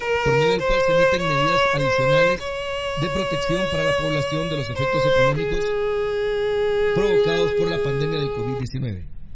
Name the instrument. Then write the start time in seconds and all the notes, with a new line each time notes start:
violin
0.00 A#4
0.59 C5
1.18 C#5
1.77 C5
2.39 C#5
4.75 C5
5.34 G#4